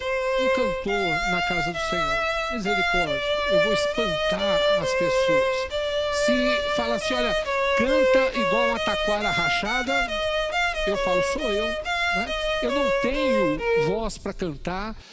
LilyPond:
\new Staff \with { instrumentName = "violin" } { \time 4/4 \tempo 4 = 137 c''2 f''2 | e''2 f''4 d''4~ | d''4 dis''4 d''4 c''4~ | c''4 d''2. |
dis''4 cis''4 c''4 cis''4 | dis''4 f''4 fis''8 f''8 dis''4 | f''8 dis''8 cis''4 dis''4 f''4 | dis''4 cis''4 c''4 ais'4 | }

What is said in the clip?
um cantor na casa do Senhor. Misericórdia, eu vou espantar as pessoas. Se fala assim, olha, canta igual uma taquara rachada, eu falo, sou eu. Né? Eu não tenho voz para cantar,